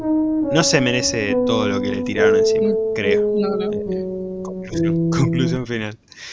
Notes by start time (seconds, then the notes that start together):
0.00 D#4
0.42 C#4
1.27 B3
2.15 A3
3.00 G#3
3.85 F#3
4.71 E3